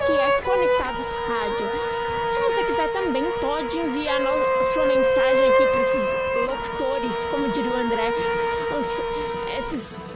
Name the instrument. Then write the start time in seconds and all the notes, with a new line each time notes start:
violin
0.00 C#5
0.43 B4
0.86 A#4
4.05 C5
6.49 A#4